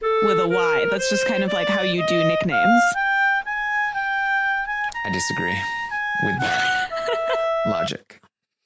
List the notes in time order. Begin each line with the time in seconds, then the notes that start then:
0.01 A4
0.49 A#4
0.97 C5
1.46 D5
1.97 D#5
2.50 F5
2.94 G5
3.44 G#5
3.93 G5
4.66 G#5
4.93 A#5
5.90 G#5
6.38 F#5
6.90 E5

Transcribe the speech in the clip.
with a Y. That's just kind of like how you do nicknames. I disagree with that logic.